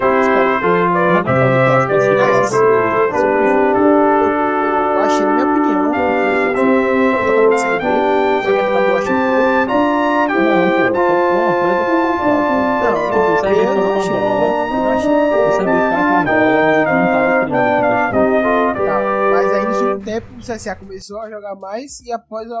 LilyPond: <<
  \new Staff \with { instrumentName = "trumpet" } { \time 4/4 \tempo 4 = 96 c''4. d''8 e''4 d''4 | c''4 b'4 a'2~ | a'4. f''4 e''4. | f''8 g''2 a''4 ais''8~ |
ais''8 g''4 a''2~ a''8~ | a''8. b''16 a''8 ais''2~ ais''8~ | ais''4 a''4 g''4 f''4 | g''8 f''8 dis''4 d''2 | }
  \new Staff \with { instrumentName = "horn" } { \time 4/4 g'4 a'8 b'8 c''4 b'4 | a'4 g'2 fis'4~ | fis'4. g'2 a'8~ | a'8 g'4 b'4 c''4 d''8~ |
d''8 c''2. d''8~ | d''2.~ d''8 c''8 | d''4 dis''8 f''8 ais'4 c''4 | d''4 g'8 a'8 b'2 | }
  \new Staff \with { instrumentName = "trombone" } { \time 4/4 e'4 f'4 g'4. f'8 | e'4 d'2.~ | d'2~ d'8 c'4.~ | c'8 d'4 g'2 f'8~ |
f'8 g'4 f'2~ f'8~ | f'4. g'4~ g'16 d'8. dis'8~ | dis'8 g'4 f'8 dis'2 | d'4 dis'8 f'8 g'2 | }
  \new Staff \with { instrumentName = "tuba" } { \time 4/4 c'4 f4 c4 g4 | a4 b8 c'8 d'2~ | d'4. b4 c'4 a8~ | a8 b4 g4 c'4 d'8~ |
d'8 e'4 f'4. e'8 d'8 | c'8 ais8 a8 g4. ais8 c'8 | d'8 ais8 c'8 d'8 dis'4 c'4 | b4 c'4 g2 | }
>>